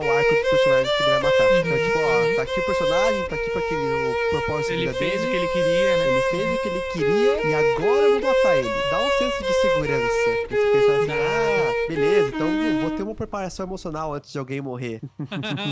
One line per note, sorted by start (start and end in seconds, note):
0.01 0.42 A#4
0.42 0.83 C5
0.83 1.21 D5
1.21 1.62 C5
1.62 2.45 A#4
2.46 3.28 C5
3.29 4.92 A#4
4.92 6.98 C5
6.98 7.37 G#4
7.37 7.79 A#4
7.81 8.22 G#4
8.22 8.62 C5
8.62 9.42 C#5
9.42 9.83 C5
9.83 10.45 A#4
10.51 11.08 G#4
11.08 11.90 A#4
11.94 12.32 G#4
12.32 13.14 D#4